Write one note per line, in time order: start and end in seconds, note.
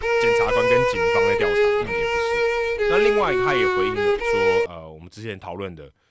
0.01 0.47 A#4
0.47 0.93 B4
0.93 1.38 A#4
1.38 1.85 G#4
1.86 2.78 A#4
2.78 3.24 G#4
3.26 3.95 F#4
3.95 4.18 G#4
4.19 4.66 A#4